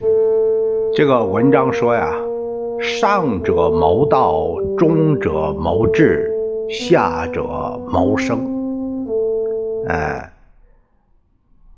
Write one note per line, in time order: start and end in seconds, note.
0.01 1.13 A3
1.13 3.39 A#3
3.40 4.53 A3
4.53 5.66 G3
5.67 6.79 A3
6.79 7.92 B3
7.92 9.06 C4
9.06 10.18 A3